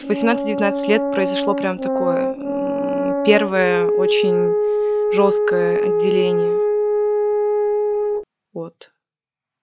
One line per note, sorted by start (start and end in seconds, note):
0.00 1.76 C#4
1.76 2.35 C4
2.35 3.51 C#4
3.51 8.22 G#4